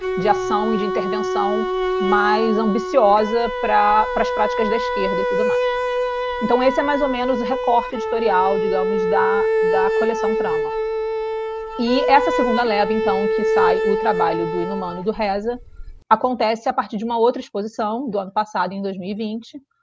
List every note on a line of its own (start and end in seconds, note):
0.00 3.16 F#4
3.18 7.92 B4
7.92 11.86 A4
11.86 12.65 B4
12.65 15.02 A4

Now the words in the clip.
de ação e de intervenção mais ambiciosa para as práticas da esquerda e tudo mais. Então, esse é mais ou menos o recorte editorial, digamos, da, da coleção Trama. E essa segunda leva, então, que sai o trabalho do Inumano do Reza, acontece a partir de uma outra exposição do ano passado, em 2020,